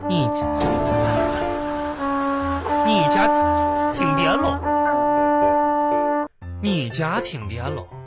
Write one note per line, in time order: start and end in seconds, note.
0.00 1.97 D4
1.97 2.63 C#4
2.68 3.95 D4
3.95 4.61 C#4
4.63 6.27 D4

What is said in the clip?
你，你家停电了？嗯你家停电了？